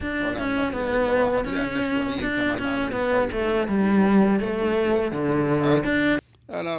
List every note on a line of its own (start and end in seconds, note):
0.00 0.37 D4
0.38 0.72 C#4
0.72 1.44 B3
1.44 2.18 C#4
2.21 2.57 D4
2.58 2.91 C#4
2.91 3.28 B3
3.31 3.68 A3
3.68 4.40 G3
4.40 5.12 A3
5.12 5.84 D3
5.84 6.19 D4